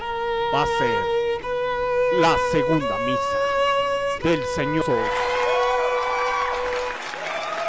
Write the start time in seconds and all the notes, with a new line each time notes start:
0.00 A#4
1.42 B4
2.80 C#5
4.21 B4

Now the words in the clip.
Va a ser la segunda misa del Señor.